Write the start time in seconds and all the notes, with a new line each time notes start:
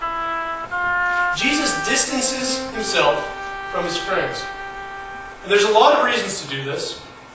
0.00 E4
0.70 F4
1.37 G4
2.07 C4
2.72 G4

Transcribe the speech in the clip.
Jesus distances himself from his friends. And there's a lot of reasons to do this.